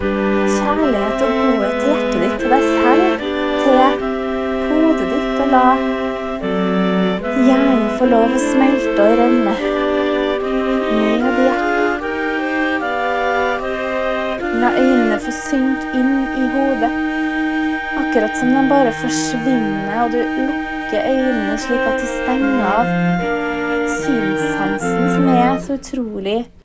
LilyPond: <<
  \new Staff \with { instrumentName = "clarinet" } { \time 4/4 \tempo 4 = 75 b'4 e''2 c''4 | d''4 e''2. | d''4 e''4 c''2 | d''4 dis''4 f''4 g''4 |
f''4 dis''4 f''4 g''4~ | g''1~ | g''1 | f''2 g''4 f''8 dis''8 | }
  \new Staff \with { instrumentName = "clarinet" } { \time 4/4 g'4. a'8 b'4 a'4 | g'1 | a'4 b'4 e'4 a'4 | g'2 f'4 ais'8 c''8 |
d''4 c''4 ais'2~ | ais'1~ | ais'2. c''4~ | c''4 ais'2 a'4 | }
  \new Staff \with { instrumentName = "viola" } { \time 4/4 d'4 c'4 b4 e'4 | d'4 c'2.~ | c'4 b4 c'8 d'8 e'4 | d'4 c'8 dis'8 ais'8 gis'8 g'4~ |
g'2 f'4 dis'4~ | dis'1~ | dis'1~ | dis'4 d'4 dis'8 d'8 c'4 | }
  \new Staff \with { instrumentName = "cello" } { \time 4/4 g4 c'4 gis4 a4 | b4 c'2. | fis4 gis4 a2 | b4 c'4 d'4 dis'4 |
b4 c'4 d'4 dis'4~ | dis'2. dis4~ | dis4 dis'4. d'8 c'8 ais8 | gis8 f8 ais4 dis4 f4 | }
>>